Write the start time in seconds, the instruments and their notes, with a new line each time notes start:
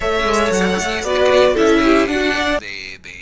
0.00 cello A3, viola A4, violin C#5 E5
0.24 cello G#3
0.51 cello F#3, violin F#5
0.78 cello A3
1.03 cello B3, viola F#4, violin B4 D5
1.53 cello C#4, viola E4, violin A4 E5
1.84 violin G4
2.07 cello D4, viola D4, violin F#4 F#5
2.34 violin D5